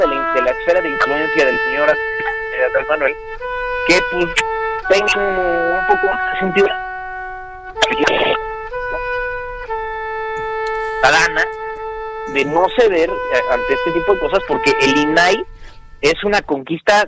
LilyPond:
\new Staff \with { instrumentName = "oboe" } { \time 4/4 \tempo 4 = 124 e'4 a'2.~ | a'2. b'4~ | b'4 a'4 fis'2~ | fis'1 |
a'2 b'2 | a'1~ | a'2. b'4~ | b'2 a'2 | }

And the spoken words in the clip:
de la, de la esfera de influencia del señor Andrés Manuel, que pues tengan un poco de sentido ciudadana de no ceder eh, ante este tipo de cosas porque el INAI es una conquista